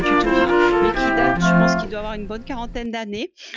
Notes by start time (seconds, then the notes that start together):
0.00 A#3 D4 F4 D5
0.23 C4 E4 C5
0.48 D4 F4 A#4
0.71 A#3 A4
0.92 C4 E4 G4
1.13 C3 A#3
1.35 F3 A3 C4 F4